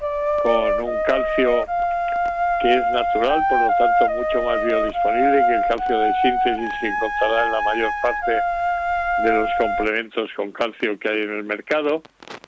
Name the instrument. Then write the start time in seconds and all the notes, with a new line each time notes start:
flute
0.00 D5
0.83 D#5
1.66 F5
3.27 G5
3.68 F5
4.08 D#5
4.92 F5
5.76 F#5
6.57 G#5
8.21 F5